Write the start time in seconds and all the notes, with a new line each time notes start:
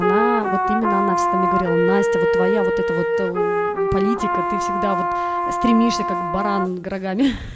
0.00 G#4
0.43 F#4
0.83 F4
1.65 A#4
3.34 G#4
3.75 G4
4.19 F4